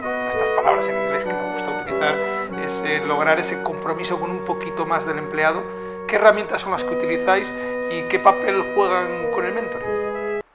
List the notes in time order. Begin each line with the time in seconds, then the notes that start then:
0.00 B3 F#4 B4 D#5
0.33 A3
0.62 G3 E4 E5
1.23 F#3 D4 F#5
1.52 A#4
1.86 G3 C#4 B4 E5
2.17 B3
2.47 F#3 C#4 A#4 F#5
3.69 F#4 C#5
6.74 B3 B4 D#5
9.18 A#3
9.81 G#3 G#4
10.14 E5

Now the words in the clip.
estas palabras en inglés que nos gusta utilizar, es eh, lograr ese compromiso con un poquito más del empleado. ¿Qué herramientas son las que utilizáis y qué papel juegan con el mentoring?